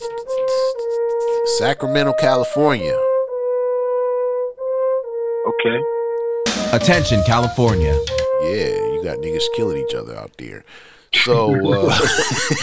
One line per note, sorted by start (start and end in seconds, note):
0.00 0.25 A#4
0.26 0.75 C5
0.75 1.76 A#4
1.78 2.51 D#5
2.51 2.76 D5
2.78 3.28 C5
3.28 4.54 B4
4.57 5.04 C5
5.04 6.55 A#4
6.55 6.80 D#5
6.80 7.05 D5
7.05 7.30 D#5
7.30 7.55 F5
7.60 8.07 A#4
8.07 8.57 C5
8.57 9.07 A4
9.08 10.09 A#4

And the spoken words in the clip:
Sacramento, California. Okay. Attention, California. Yeah, you got niggas killing each other out there. So, uh,